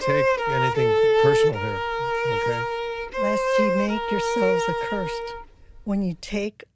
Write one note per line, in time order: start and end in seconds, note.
0.00 0.37 C5
0.37 0.75 A#4
0.75 1.53 A4
1.53 3.09 A#4
3.12 3.87 C5
3.87 5.43 A#4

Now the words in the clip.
take anything personal here, okay? lest ye make yourselves accursed when you take